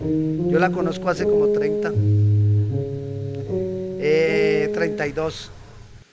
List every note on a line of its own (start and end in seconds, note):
0.00 0.37 D#3
0.37 0.76 F3
0.78 1.16 F#3
1.19 1.94 G#3
1.94 2.70 G#2
2.70 3.47 C#3
3.49 4.26 F#3
4.26 5.02 G#3